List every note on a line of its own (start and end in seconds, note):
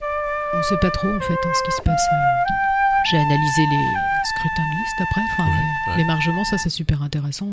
0.01 1.19 D5
1.19 1.80 C5
1.86 2.44 F5
2.44 3.04 G5
3.04 3.94 A5
3.94 4.23 G5
4.23 6.66 A5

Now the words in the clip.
on sait pas trop en fait hein, ce qui se passe. euh. J'ai analysé les scrutins de liste après, enfin Ouais, les, ouais. les margements, ça c'est super intéressant.